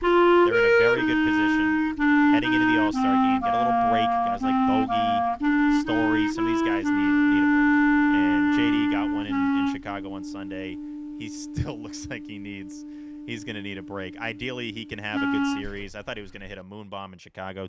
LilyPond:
\new Staff \with { instrumentName = "clarinet" } { \time 4/4 \tempo 4 = 123 f'4 ais'4 dis'2 | d'4 dis'4 c'4 ais4~ | ais4 c'4 ais4 d'4 | dis'4 e'4 d'2~ |
d'2. cis'4 | d'1~ | d'1~ | d'2. cis'4 | }